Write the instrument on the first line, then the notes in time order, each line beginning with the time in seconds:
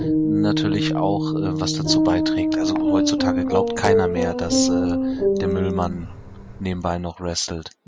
tuba
0.00 D#3
1.85 D#4
2.85 D4
3.18 C4
3.49 A#3
3.84 A3
4.15 B3
4.49 C4
5.19 G3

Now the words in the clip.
natürlich auch äh, was dazu beiträgt. Also heutzutage glaubt keiner mehr, dass äh, der Müllmann nebenbei noch wrestelt.